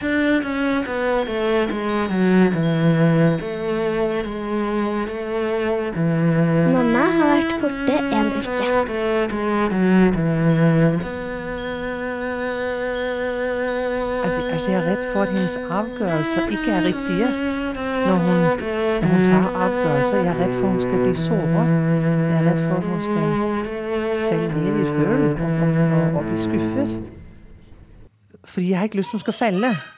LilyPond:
\new Staff \with { instrumentName = "cello" } { \time 4/4 \tempo 4 = 71 d'8 cis'8 b8 a8 gis8 fis8 e4 | a4 gis4 a4 e4 | e'4 cis'4 b8 a8 gis8 fis8 | e4 b2.~ |
b2. e'8 dis'8 | cis'4 c'8 b8 a8 fis8 b4 | b,4 e2 gis4 | a4 d4 e4 a,4 | }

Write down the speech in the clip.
Nanna har vært borte en uke. Altså, jeg er redd for, at hennes avgjørelser ikke er riktige når hun, når hun tar avgjørelser. Jeg er redd for, at hun skal bli såret. Jeg er redd for, at hun skal falle ned i et høl og, og, og, og bli skuffet. Fordi jeg har ikke lyst, til hun skal falle.